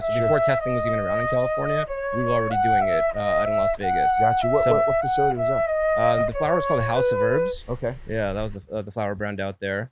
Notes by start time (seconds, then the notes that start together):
0.00 E5
0.60 D#5
1.87 C#5
2.50 F#5
2.81 E5
3.13 D#5
3.44 E5
3.81 F#5
4.42 E5
5.01 F#5
5.37 E5
5.67 D#5
6.32 C#5
6.93 B4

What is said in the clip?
So Sure. before testing was even around in California, we were already doing it uh, out in Las Vegas. Got you. What, So- what, what facility was that? Uh, the flower was called House of Herbs. Okay. Yeah, that was the, uh, the flower brand out there.